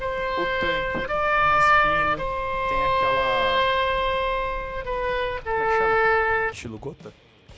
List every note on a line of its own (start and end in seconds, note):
0.00 1.08 C5
1.08 2.17 D5
2.17 4.84 C5
4.84 5.39 B4
5.45 6.53 A4